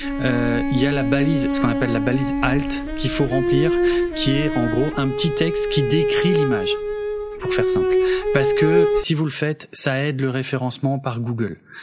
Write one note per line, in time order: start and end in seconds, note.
0.00 2.86 C#4
2.86 3.27 D#4
3.30 4.11 F4
4.11 4.91 D#4
4.91 7.38 G#4
7.41 8.21 F#4
8.21 9.03 G#4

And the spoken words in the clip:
euh, il y a la balise, ce qu'on appelle la balise alt, qu'il faut remplir, qui est en gros un petit texte qui décrit l'image pour faire simple. Parce que si vous le faites, ça aide le référencement par Google.